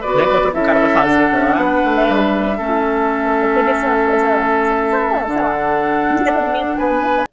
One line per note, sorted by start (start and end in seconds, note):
0.00 0.55 B3
0.00 0.51 F#4
0.00 0.51 B4
0.00 0.53 D5
0.51 1.04 C#4
0.51 1.02 E4
0.51 1.56 A4
0.51 1.04 E5
1.04 1.30 D4
1.04 2.58 D4
1.04 2.05 F#5
1.32 1.56 C#4
1.56 1.81 B3
1.56 2.57 B4
1.84 2.08 A3
2.07 2.59 G3
2.07 5.25 E5
2.57 5.26 A3
2.57 5.25 C#4
2.57 6.76 A4
5.25 6.24 D3
5.25 7.26 D4
5.25 6.77 F#5
6.24 6.75 D4
6.77 7.26 B3
6.77 7.26 B4
6.77 7.26 G#5